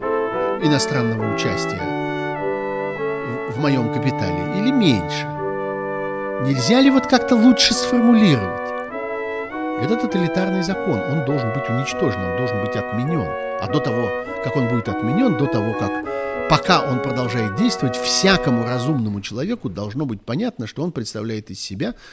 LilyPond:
<<
  \new Staff \with { instrumentName = "trumpet" } { \time 4/4 \tempo 4 = 101 a'4 d''4 e''4 fis''4 | e''2 fis''2~ | fis''4 d''2 e''4 | fis''4 d''2 e''4 |
fis''4 g''4 fis''4 e''4 | dis''2 cis''4 dis''4 | e''4 fis''4 gis''4 e''4 | fis''4. e''8 dis''2 | }
  \new Staff \with { instrumentName = "horn" } { \time 4/4 e'4 a'4 g'4 fis'4 | b'4 a'2.~ | a'4 b'2 ais'8 b'8 | cis''4 b'2 a'4 |
b'2 cis''2 | b'2 cis''4 b'4 | ais'4 b'2 cis''4~ | cis''4 b'8 ais'8 b'2 | }
  \new Staff \with { instrumentName = "trombone" } { \time 4/4 c'8 b8 a4 cis'4 d'4~ | d'4 cis'4 d'2~ | d'2. e'8 d'8 | cis'4 fis'2 e'4 |
fis'4 e'4 cis'4 fis'4~ | fis'1 | e'4 fis'4 e'8 fis'8 gis'4 | cis'4 fis'2. | }
  \new Staff \with { instrumentName = "tuba" } { \time 4/4 a8 g8 fis4 e4 d4 | g4 a4 d2~ | d4 g2 cis'8 b8 | ais4 b2 cis'4 |
dis'4 e'4 ais2 | b2 ais4 b4 | cis'4 dis'4 e'8 dis'8 cis'8 b8 | ais8 gis8 fis4 b2 | }
>>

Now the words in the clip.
иностранного участия в моем капитале или меньше? Нельзя ли вот как-то лучше сформулировать? Это тоталитарный закон, он должен быть уничтожен, он должен быть отменен. А до того, как он будет отменен, до того, как пока он продолжает действовать, всякому разумному человеку должно быть понятно, что он представляет из себя